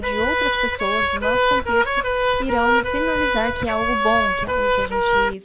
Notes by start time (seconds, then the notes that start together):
0.02 B4
0.78 C#5
1.21 B4
1.65 A#4
1.85 C#5
2.03 B4
2.48 A#4
2.84 B4
3.67 C#5
4.47 B4
4.90 A#4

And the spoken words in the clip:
de outras pessoas, no nosso contexto, irão nos sinalizar que é algo bom, que é algo que a gente